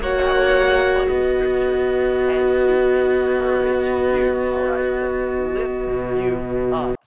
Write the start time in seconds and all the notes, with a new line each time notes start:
0.00 A#3 F#4 C#5 F#5
1.06 B3 B4 D#5
5.87 B2